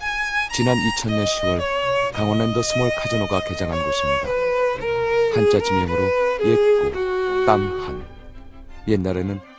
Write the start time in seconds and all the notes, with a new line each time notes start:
0.00 G#5
0.49 A#5
1.08 D#5
1.59 C#5
2.13 D#5
3.72 C#5
4.25 B4
4.80 A#4
5.33 G#4
5.59 A#4
5.87 B4
6.38 G#4
6.94 F#4